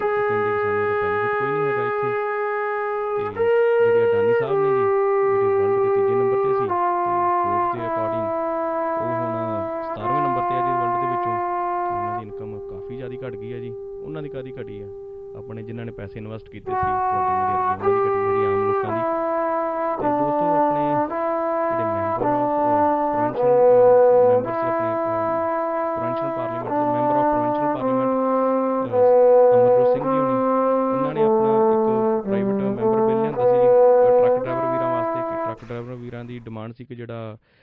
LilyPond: \new Staff \with { instrumentName = "trombone" } { \time 4/4 \tempo 4 = 54 gis'2. ais'4 | g'2 f'4 e'4~ | e'4 f'2 g'4~ | g'2. fis'4 |
g'4 e'4 d'4 e'4 | d'4 b4 e'2 | d'4 c'4 b4 c'4 | a4 g8 a8 b4 e'4 | }